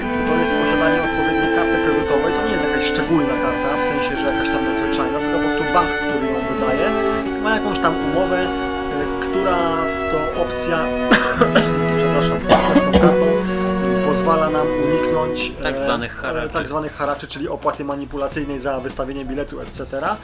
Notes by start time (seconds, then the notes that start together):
0.00 A3 B3 B4 G5
0.50 D4
0.76 B3
1.02 C4 E4 A4
2.05 D4 F#5
3.08 B3 B4 G5
4.13 C#4 E4 A4
5.15 D4 F#5
6.18 A3 C#4 E5
6.75 G4
7.22 A#3 F#4 F#5
9.32 E5
10.33 B3 D#5
11.35 E3 G#4 E5
12.41 F#3 F#4 C#5
12.92 A#3 B4
13.20 G#3
13.45 A#3 C#5
14.46 B2 D#4 B4